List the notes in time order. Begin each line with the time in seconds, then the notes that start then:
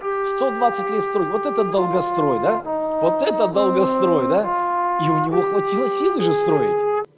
0.00 G4
1.76 F4
2.64 D#4
3.53 C4
4.41 F4
5.31 G4
6.18 G#4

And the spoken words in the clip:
120 лет стройки. Вот это долгострой, да? Вот это долгострой, да? И у него хватило силы же строить.